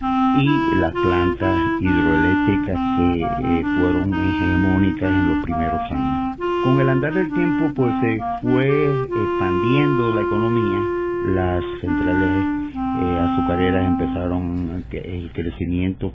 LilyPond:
\new Staff \with { instrumentName = "clarinet" } { \time 4/4 \tempo 4 = 132 c'4 e'4 f'4 e'4 | d'2 c'4 ais8 c'8 | d'4 dis'2 d'4 | ais4 c'4 f'4. dis'8 |
d'4 c'4 ais8 d'8 g'4 | f'1~ | f'2 d'2 | c'1 | }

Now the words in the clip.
y las plantas hidroeléctricas que eh, fueron hegemónicas en los primeros años. Con el andar del tiempo, pues se fue expandiendo la economía, las centrales eh, azucareras empezaron, el crecimiento